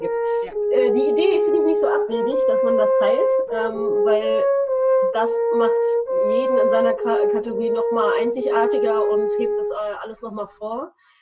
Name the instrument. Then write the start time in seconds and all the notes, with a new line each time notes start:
horn
0.00 A#4
0.51 G#4
2.09 A#4
2.31 C5
3.48 A#4
3.74 G#4
4.20 C#5
4.67 C5
5.13 A#4
6.06 C5
6.97 G#4
7.45 A#4
8.37 G#4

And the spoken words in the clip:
gibt. Ja. Äh, die Idee finde ich nicht so abwegig, dass man das teilt, ähm, weil das macht jeden in seiner K Kategorie nochmal einzigartiger und hebt das äh, alles nochmal vor.